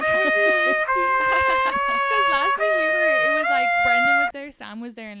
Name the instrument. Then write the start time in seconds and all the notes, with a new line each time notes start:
trumpet
0.00 D#5
0.87 C5
1.71 C#5
2.59 D#5
3.43 F5